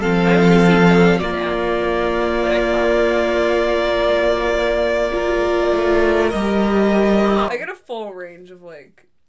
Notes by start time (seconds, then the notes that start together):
0.00 F3 C4 A4 F5
1.19 A#3 F4 D5
5.12 F4 A#4
5.72 A3
6.30 G3 G4 D#5